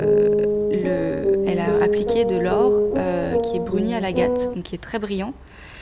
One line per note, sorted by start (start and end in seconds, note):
0.00 0.83 G#3
0.83 1.23 C#4
1.23 1.64 G3
1.64 2.06 G#3
2.06 2.48 A#3
2.48 2.90 G#3
2.93 3.30 C#4
3.30 3.70 A#3
3.70 4.12 F#3
4.14 4.55 B3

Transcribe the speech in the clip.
le, elle a appliqué de l'or qui est bruni à l'agate, donc qui est très brillant.